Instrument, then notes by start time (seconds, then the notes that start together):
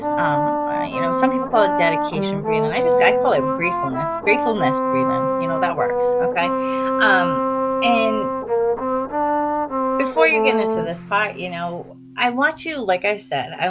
trombone
0.00 D4
0.90 C4
1.51 D4
2.13 G3
2.42 A3
2.72 B3
3.34 C4
3.61 F4
3.93 E4
4.25 D4
4.55 C4
5.75 B3
6.37 C4
8.46 A#3
8.79 C4
9.10 D4
9.68 C4
10.13 A#3
10.29 A3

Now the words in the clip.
Um, you know, some people call it dedication breathing. I just I call it gratefulness, gratefulness breathing. You know that works. Okay, um, and before you get into this part, you know, I want you, like I said, I